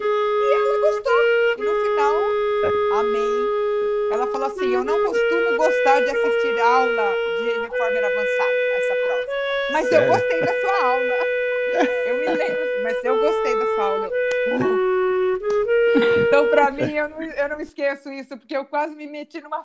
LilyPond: \new Staff \with { instrumentName = "clarinet" } { \time 4/4 \tempo 4 = 115 gis'2 ais'4 gis'4~ | gis'1~ | gis'8. fis'8 gis'8 ais'4 b'4 ais'16~ | ais'2~ ais'8. b'4~ b'16~ |
b'4.~ b'16 cis''4 b'4~ b'16~ | b'1~ | b'4 a'2 b'4 | fis'4. gis'8 ais'2 | }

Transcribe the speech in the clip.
E ela gostou. E no final, é. amém ela falou assim: Eu não costumo gostar de assistir aula de reformer avançado, essa prova. Mas Sério? eu gostei da sua aula. Eu me lembro assim, mas eu gostei da sua aula. Eu, oh. Então, para mim, eu não, eu não esqueço isso, porque eu quase me meti numa